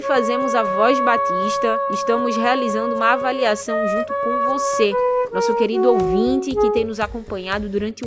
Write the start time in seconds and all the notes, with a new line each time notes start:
0.00 C#5
3.67 D#5
4.06 C#5
4.88 B4
5.30 A#4
5.68 F#4
6.49 G#4